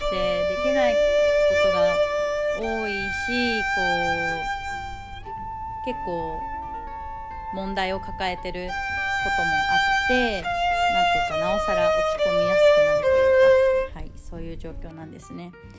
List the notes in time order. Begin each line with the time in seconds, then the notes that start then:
0.00 D5
2.62 G5
5.23 A5
8.68 G5
10.43 F5
11.30 D#5
12.18 D5
13.02 C5